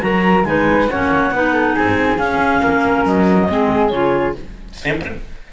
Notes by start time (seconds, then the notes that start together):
0.00 F#3 F#4 A#4 A#5
0.44 G#3 D#4 B4 G#5
0.90 A#3 C#4 C#5 F#5
1.30 B3 D#4 B4
1.52 A4
1.74 C4 G#4 G#5
2.18 C#4 F5
2.61 A#3 A#4
3.05 F#3 D#5
3.47 G#3 C4 G#4
3.89 C#3 F4 C#5